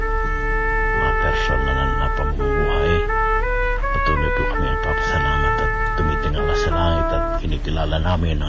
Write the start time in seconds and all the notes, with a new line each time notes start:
0.00 A4
2.39 G#4
3.07 A4
3.41 B4
3.81 C#5
4.15 B4
4.53 A4
6.36 G#4
6.70 E4